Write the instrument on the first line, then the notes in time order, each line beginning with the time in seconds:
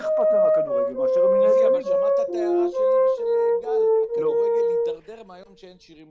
horn
0.00 D#5
0.67 C#5
0.94 C5
1.82 C#5
2.28 F4
2.73 C5
3.17 A#4
3.63 A4
4.08 A#4